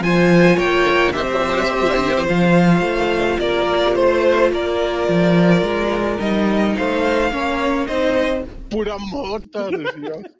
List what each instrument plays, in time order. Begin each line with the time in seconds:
0.00 cello F3, viola F4, violin C5 G#5
0.56 cello A#3, violin C#5 G5
1.12 cello C4, viola G4, violin C5 E5
2.26 cello F3, viola F4, violin F5
2.81 cello A3
3.39 cello A#3, violin A#4 D5
3.95 cello A3, violin C5
4.51 cello A#3, violin A#4 D5
5.08 cello F3
5.62 cello G#3
6.19 cello G3, viola D#4, violin D#5
6.76 cello A3, violin C5 F5
7.31 cello A#3, viola C#4, violin C#5
7.86 cello C4, viola D#4, violin C5 D#5